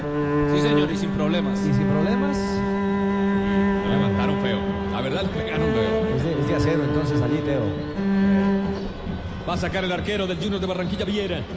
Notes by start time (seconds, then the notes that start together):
0.00 D3
0.91 G3
5.32 A3
6.21 D3
7.95 G3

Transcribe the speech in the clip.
Sí, señor, y sin problemas. y sin problemas. Y lo levantaron feo. La verdad le pegaron feo. Es de, es de acero entonces allí, Teo. Va a sacar el arquero del Junior de Barranquilla Viera.